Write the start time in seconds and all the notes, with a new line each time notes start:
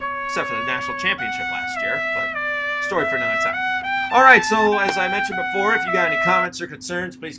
0.00 C#5
1.18 F#5
1.75 E5
2.34 D5
2.97 E5
3.53 F#5
3.83 G5
4.10 A5
4.71 G5
5.31 F#5
5.87 E5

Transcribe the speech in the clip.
except for the national championship last year, but story for another time. All right, so as I mentioned before, if you got any comments or concerns, please